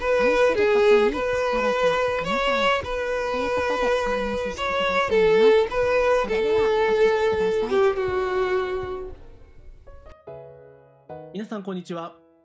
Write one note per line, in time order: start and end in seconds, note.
0.00 0.55 B4
0.55 1.12 G#4
1.12 2.24 B4
2.24 2.81 C#5
2.84 4.55 B4
4.57 5.10 C#5
5.10 5.67 A4
5.70 6.27 B4
6.28 7.69 A4
7.69 7.96 G4
7.96 9.10 F#4